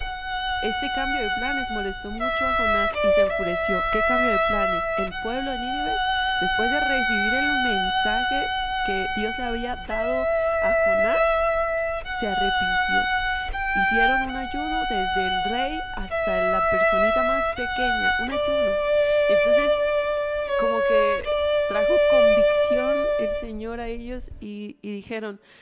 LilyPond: \new Staff \with { instrumentName = "violin" } { \time 4/4 \tempo 4 = 82 fis''2. e''4 | d''8 e''2~ e''8 fis''4~ | fis''1~ | fis''4. e''2~ e''8~ |
e''8 fis''2 g''4 fis''8~ | fis''2 e''2 | fis''4 d''2. | cis''4 d''2. | }